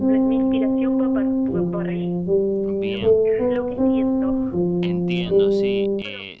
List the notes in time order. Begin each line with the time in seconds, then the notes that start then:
0.00 C4
1.52 F3
2.26 G3
3.01 A3
3.38 B3
3.77 C4
4.52 F3
5.29 G3